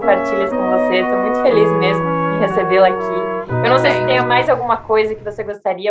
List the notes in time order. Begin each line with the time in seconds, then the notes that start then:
0.00 A#3 C#4 C#5 E5
0.49 B3 D#4 D#5
0.99 F#4 B4
1.49 E3 G#4 C#5
2.02 C#4
2.49 F#3 F#4 A#4
2.98 E4
3.47 B2 D#4 F#4 B4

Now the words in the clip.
partilhas com você. Estou muito feliz mesmo em recebê-la aqui. Eu não sei se tem mais alguma coisa que você gostaria,